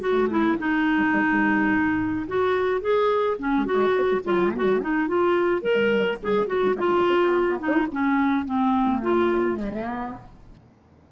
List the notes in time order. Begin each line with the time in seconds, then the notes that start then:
0.00 F#4
0.29 E4
0.58 D#4
2.27 F#4
2.81 G#4
3.38 C#4
3.65 F#4
4.24 F4
4.55 F#4
4.80 D#4
5.07 F4
5.61 A#4
6.22 G#4
6.47 F#4
6.77 F4
7.59 D#4
7.91 C#4
8.45 C4
9.01 F4